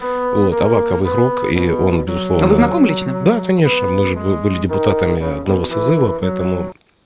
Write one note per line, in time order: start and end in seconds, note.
0.00 0.50 B3
0.50 1.02 A#3
1.03 1.53 B3
1.53 2.05 B2
2.06 3.61 F#3
3.63 4.14 B3
4.14 4.65 G#3
4.68 5.18 D#3
5.18 5.44 C#3
5.44 5.68 B2
5.68 6.20 E3
6.20 6.72 F#3